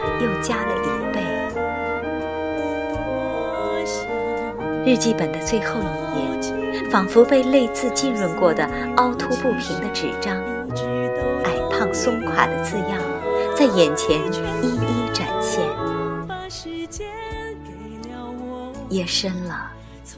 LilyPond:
<<
  \new Staff \with { instrumentName = "trumpet" } { \time 4/4 \tempo 4 = 118 dis''4 d''4 dis''4 f''4 | g''2. f''4~ | f''4 g''2.~ | g''4 dis''4 f''2~ |
f''2 gis''4 fis''4~ | fis''4 dis''2 e''4 | g''4 fis''4 e''8 d''8 cis''4 | b'4 a'4 d''4 cis''4 | }
  \new Staff \with { instrumentName = "horn" } { \time 4/4 ais'2~ ais'8 a'8 ais'4~ | ais'2 c''2 | ais'1 | gis'1~ |
gis'2. ais'4~ | ais'4 fis'2 g'8 a'8 | b'4 a'4 b'4. a'8~ | a'8 gis'8 e'4 a'4 gis'4 | }
  \new Staff \with { instrumentName = "trombone" } { \time 4/4 g'4 f'4 dis'4 d'4 | dis'1 | d'4 dis'2.~ | dis'2 cis'2~ |
cis'1~ | cis'4 b2. | e'4 d'8 cis'8 b8 e'4.~ | e'4 cis'4 a4 cis'4 | }
  \new Staff \with { instrumentName = "tuba" } { \time 4/4 dis4 ais4 c'4 ais4 | dis'4 d'4 c'8 ais8 gis4 | ais4 dis2. | c'2 cis'2~ |
cis'2 f4 fis4~ | fis4 b,4 b4 g8 fis8 | e4 fis4 gis4 a4 | e4 a,4 fis4 e4 | }
>>